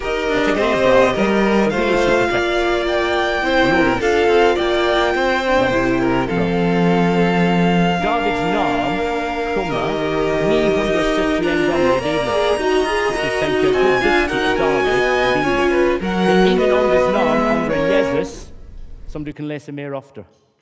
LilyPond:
<<
  \new Staff \with { instrumentName = "violin" } { \time 4/4 \tempo 4 = 105 dis''2. f''4~ | f''4 g''2 f''4 | g''2. f''4~ | f''1~ |
f''4 dis''2. | ais''1 | gis''4 fis''8 gis''2~ gis''8 | fis''4 dis''4 e''4 cis''4 | }
  \new Staff \with { instrumentName = "violin" } { \time 4/4 ais'4 c''4 ais'4 c''4 | d''2 c''8 ais'8 a'4 | d''4 c''4. ais'8 a'4~ | a'2 ais'2~ |
ais'1~ | ais'8 c''8 d''4 dis''2~ | dis''8 f''8 ais'4 dis''4 cis''8 b'8 | ais'4 b'2 ais'4 | }
  \new Staff \with { instrumentName = "viola" } { \time 4/4 g'2. f'4~ | f'2 e'4 f'4~ | f'4. d'8 e'4 c'4~ | c'2 d'2~ |
d'4 g'2. | f'4 ais'8 gis'8 fis'8 gis'8 ais'8 fis'8~ | fis'8 f'8 fis'2 f'4 | fis'2 b4 cis'4 | }
  \new Staff \with { instrumentName = "cello" } { \time 4/4 dis'8 d'8 c'4 g4 a4 | ais2 c'4 d'8 c'8 | ais4 c'4 c4 f4~ | f2 ais2~ |
ais4 dis2 dis'4 | d'8 c'8 ais4 dis'8 f'8 fis'8 dis'8 | c'8 d'8 dis'8 cis'8 b4 cis'4 | fis4 b4 gis4 ais4 | }
>>